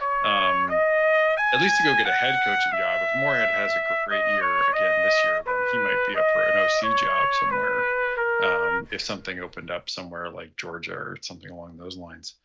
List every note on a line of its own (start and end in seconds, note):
0.00 0.68 C#5
0.68 1.37 D#5
1.37 2.05 G#5
2.05 2.72 F#5
2.72 4.08 E5
4.10 4.41 D#5
4.41 4.72 C#5
4.72 5.40 D#5
5.46 6.14 B4
6.15 6.82 D#5
6.82 7.50 C#5
7.51 8.17 B4
8.17 8.85 A#4